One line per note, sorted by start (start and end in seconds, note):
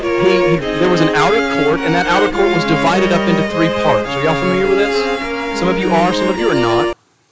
0.00 0.58 A#3
0.00 0.59 F4
0.00 0.59 A#4
0.00 0.60 C#5
0.59 1.17 C4
0.59 1.18 D#4
0.59 1.73 G#4
0.59 1.16 D#5
1.16 1.74 C#4
1.16 2.03 C#4
1.16 1.73 F5
1.73 2.31 A#3
1.73 2.02 A#4
1.73 2.33 F#5
2.03 2.32 D#4
2.03 2.32 C5
2.31 2.89 G#3
2.31 2.62 F4
2.31 3.48 C#5
2.31 2.89 F5
2.62 2.90 C#4
2.89 3.46 G3
2.89 3.49 A#4
2.89 4.04 D#5
3.46 4.04 G#3
3.46 4.64 G#4
3.46 4.05 C5
4.04 4.63 C#3
4.04 4.62 C#5
4.04 5.77 F5
4.62 5.78 C#4
4.62 4.91 C#4
4.62 5.20 G#4
4.91 5.20 C4
5.21 5.50 A#3
5.21 6.06 A#4
5.52 5.79 G#3
5.78 6.06 F#3
5.78 6.35 D#4
5.78 6.93 A#5
6.06 6.34 G#3
6.06 6.35 C5
6.35 6.93 A#3
6.35 6.93 F4
6.35 6.93 D5